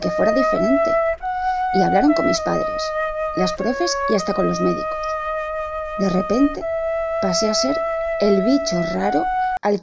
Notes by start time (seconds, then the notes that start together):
0.00 D#5
0.55 E5
1.20 F#5
2.07 E5
2.36 D#5
3.58 C#5
4.17 D#5
6.59 E5
8.98 F#5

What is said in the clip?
que fuera diferente y hablaron con mis padres, las profes y hasta con los médicos. De repente pasé a ser el bicho raro al